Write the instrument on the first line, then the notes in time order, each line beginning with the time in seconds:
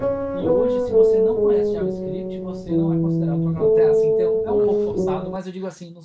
tuba
0.00 C#4
0.45 B3
0.90 A3
1.35 G#3
1.78 F#3
2.67 E3
3.59 A3
4.46 G#3
4.96 F#3